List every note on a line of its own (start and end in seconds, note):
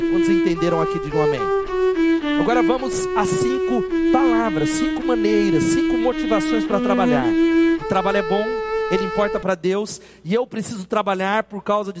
0.00 0.55 E4
0.55 1.10 G4
1.11 1.36 A4
1.36 1.64 G4
1.68 1.95 F#4
1.95 2.21 E4
2.21 2.48 D4
2.49 2.77 E4
2.80 3.90 F#4
3.90 4.43 E4
4.43 4.99 D#4
5.02 6.11 E4
6.11 6.66 D#4
6.69 7.22 B3
7.22 7.77 E4
7.80 9.43 A4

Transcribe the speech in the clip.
Quantos entenderam aqui, digam amém. Agora vamos a cinco palavras, cinco maneiras, cinco motivações para trabalhar. O trabalho é bom, ele importa para Deus, e eu preciso trabalhar por causa de